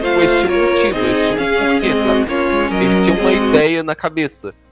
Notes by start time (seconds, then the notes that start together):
0.00 A3 F4 C5 F5
0.46 A#3 A#4 C#5
0.91 C4 D#4 G#4 D#5
1.37 C#4 F5
1.79 G#3 C4 D#5
2.04 F#4
2.27 A#3 C#4 F4 C#5
2.51 G#3
2.69 F#3 A#4 D#5
3.15 G#3 C4 G#4
3.39 F#4